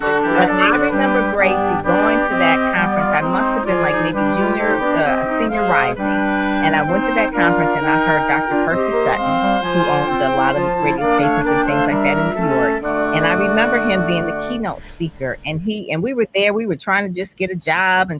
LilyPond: <<
  \new Staff \with { instrumentName = "flute" } { \time 4/4 \tempo 4 = 131 a'4 d''4 b'4 g'4 | d''4 dis''4 d''4 c''4 | d''4 b'4 c''8 d''8 dis''4 | f''4 g''2. |
f''4 g''2 dis''4 | f''4 gis''4 g''4 a''4 | f''4 g''8 f''8 e''2 | d''1 | }
  \new Staff \with { instrumentName = "oboe" } { \time 4/4 fis'8 g'8 a'8 fis'8 g'4 d'4 | g'2~ g'8 f'8 dis'4 | gis'4 g'2. | c''4 b'2 c''4 |
ais'2. c''4~ | c''1 | d''8 cis''8 d''8 c''8 ais'4 a'4 | fis'1 | }
  \new Staff \with { instrumentName = "clarinet" } { \time 4/4 d'2. b4 | d'4 c'4 b4 c'4 | f'8 dis'8 d'8 f'8 dis'8 d'8 c'8 dis'8 | gis'4 d'2 dis'4 |
f'4 dis'4. f'8 g'4 | c'4 f'4. e'8 f'8 e'8 | d'2. cis'4 | a1 | }
  \new Staff \with { instrumentName = "bassoon" } { \time 4/4 d8 e8 fis8 d8 g4 g,4 | b4 c'4 g4 gis4 | f4 g4 a8 b8 c'4 | gis4 g2 c'4 |
d'4 dis'4. d'8 c'8 ais8 | gis8 g8 f4 c'4 f4 | ais8 a8 ais8 a8 g4 a4 | d1 | }
>>